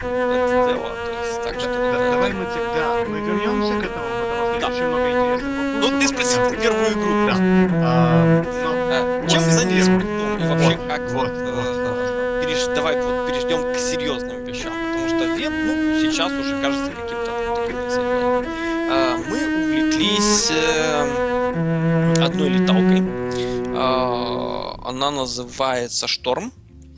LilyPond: \new Staff \with { instrumentName = "cello" } { \time 4/4 \tempo 4 = 78 b4 ais4 b4 ais4 | gis4 ais4 b4 cis'4 | b8 a8 gis8 fis8 e4 b4 | e8 fis8 gis8 e8 b2~ |
b2. e'4 | dis'4 cis'4 ais4 b4 | e'4 dis'4 gis8 ais8 b4 | e4 fis4 b,2 | }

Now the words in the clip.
это дело, то есть так да, что. Да, это, давай это... мы тогда мы вернемся к этому, потому что да. есть очень много интересных вопросов. Ну ты спросил про первую игру. Да. А, но А, чем занялись первой. потом? И вообще, Вот, как вот, вот, э, вот, вот. э, переш- давай вот перейдем к серьезным вещам, потому что веб, ну, сейчас уже кажется каким-то вот таким несерьезным. А, Мы увлеклись э, одной леталкой. А, Она называется Шторм.